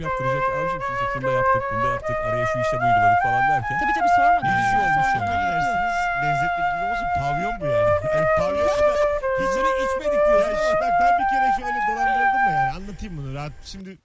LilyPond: \new Staff \with { instrumentName = "flute" } { \time 4/4 \tempo 4 = 150 c''2 cis''4 c''4 | cis''4 dis''2 f''4 | g''4 gis''4 f''4 g''4~ | g''4 f''2.~ |
f''2. d''4 | dis''4 d''2 c''4~ | c''4 d''4 dis''4 f''4 | g''4 gis''4 g''2 | }